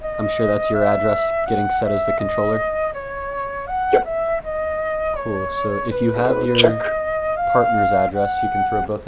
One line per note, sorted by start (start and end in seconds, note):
0.00 0.73 D#5
0.73 1.45 E5
1.45 1.82 F#5
1.84 2.19 E5
2.19 2.92 D#5
2.93 3.66 C#5
3.66 4.03 F#5
4.04 4.41 E5
4.43 5.15 D#5
5.15 5.90 C#5
5.90 6.64 B4
6.65 7.36 D#5
7.36 8.10 F5
8.12 8.87 F#5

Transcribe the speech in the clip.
I'm sure that's your address getting set as the controller. Yep. Cool. So if you have your check. partner's address, you can throw both